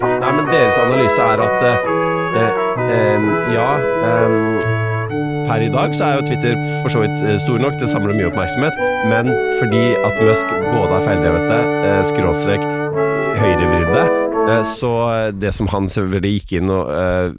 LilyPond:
<<
  \new Staff \with { instrumentName = "trumpet" } { \time 4/4 \tempo 4 = 130 b'8 cis''8 dis''4 e''4 dis''4 | cis''2 b'2~ | b'4 cis''2 fis''4~ | fis''1~ |
fis''4. e''8 fis''4 g''4 | fis''4 e''2 fis''4~ | fis''1 | e''4 d''2 cis''4 | }
  \new Staff \with { instrumentName = "horn" } { \time 4/4 fis'4 b'2.~ | b'4 ais'4 fis'4 gis'8 a'8 | b'4. a'2~ a'8~ | a'1~ |
a'2. b'4 | fis'4 b'4 a'2~ | a'1~ | a'8 g'8 fis'4 e'2 | }
  \new Staff \with { instrumentName = "trombone" } { \time 4/4 dis'8 e'8 fis'4 e'4 fis'4 | gis'4 fis'8 e'8 dis'4 e'4~ | e'2. d'4~ | d'1~ |
d'1~ | d'2 cis'4 d'4~ | d'1 | cis'4 d'4 b4 a4 | }
  \new Staff \with { instrumentName = "tuba" } { \time 4/4 b,4 b8 ais8 gis4 fis4 | e4 fis4 b,4 e8 fis8 | gis8 e8 a4 a,4 d4~ | d1~ |
d4 d'4 cis'4 b4 | a4 g4 a4 d4~ | d1 | a4 b4 gis4 a4 | }
>>